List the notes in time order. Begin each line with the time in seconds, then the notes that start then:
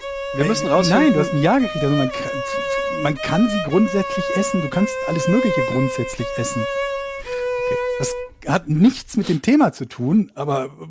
0.00 C#5
1.59 D#5
2.10 C#5
3.16 D#5
3.70 C#5
4.71 C5
6.18 C#5
7.24 B4